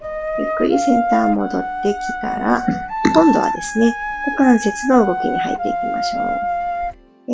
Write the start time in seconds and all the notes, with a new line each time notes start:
0.00 D#5
0.68 F5
1.37 F#5
2.88 A5
3.55 G#5
4.89 F#5
5.57 F5